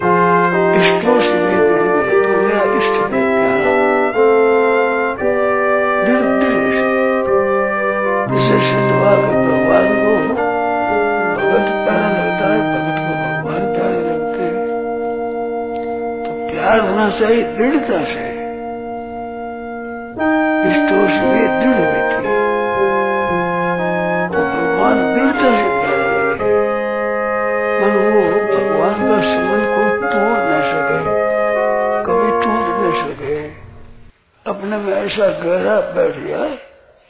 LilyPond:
<<
  \new Staff \with { instrumentName = "trumpet" } { \time 4/4 \tempo 4 = 58 c''4 d''2 e''4 | f''4 d''4 dis''4 d''4 | c''4 dis''4 f''4 g''4~ | g''4 f''2.~ |
f''2.~ f''8 g''8~ | g''4. gis''2 fis''8~ | fis''8 f''4 dis''2~ dis''8 | gis''4 f''4 dis''4 cis''4 | }
  \new Staff \with { instrumentName = "horn" } { \time 4/4 gis'8 g'8 f'4 ais'8 a'8 g'4 | a'4 d''4. c''4 b'8 | g'2 ais'2~ | ais'1~ |
ais'1~ | ais'8 c''2. ais'8~ | ais'8 gis'8 ais'8 c''2 cis''8 | dis''8 c''8 cis''4 c''4 ais'4 | }
  \new Staff \with { instrumentName = "trombone" } { \time 4/4 f'8 dis'8 d'4 g'8 f'8 e'8 d'8 | c'4 g'2~ g'8. f'16 | dis'2 d'4 dis'4~ | dis'4 d'2.~ |
d'2.~ d'8 dis'8~ | dis'4. f'4. dis'8 cis'8 | dis'8 f'8 g'8 gis'2~ gis'8~ | gis'2~ gis'8 fis'8 f'4 | }
  \new Staff \with { instrumentName = "tuba" } { \time 4/4 f4 ais8 a8 g4 c'8 b8 | a4 b4 c'4 g4 | c4 c'4 ais8 gis8 g8 f8 | dis4 ais2.~ |
ais2.~ ais8 dis'8 | d'8 c'8 ais8 gis8 g8 f4 ais8 | c'8 cis'4 gis2 g8 | c'8 gis8 cis'4 gis4 ais4 | }
>>